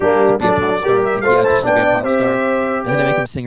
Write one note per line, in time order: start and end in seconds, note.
0.00 0.38 G3
0.00 0.39 A#3
0.00 0.40 D4
0.00 0.41 G4
0.39 0.83 F#3
0.39 0.80 D4
0.39 0.81 A4
0.39 1.03 D5
0.82 1.22 G3
0.82 1.24 G4
0.82 1.23 A#4
1.04 1.20 E5
1.20 1.62 A3
1.20 1.44 F4
1.20 1.64 C5
1.20 1.41 F5
1.43 1.62 E4
1.43 1.64 A5
1.62 2.03 B3
1.62 2.03 D4
1.62 2.01 D5
1.62 2.03 G5
2.01 2.84 C4
2.01 3.26 G4
2.01 2.83 C5
2.01 2.85 E5
2.85 3.26 B3
2.85 3.26 D5
2.85 3.26 G5